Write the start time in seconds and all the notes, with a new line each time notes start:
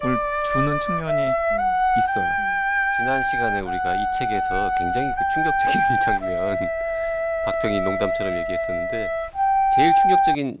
0.00 D5
1.06 E5
1.58 F#5
2.06 G5
3.64 F#5
5.15 G5
6.20 E5
9.32 G5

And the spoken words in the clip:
주는 측면이 음, 있어요. 음. 지난 시간에 우리가 이 책에서 굉장히 그 충격적인 장면 박평이 농담처럼 얘기했었는데 제일 충격적인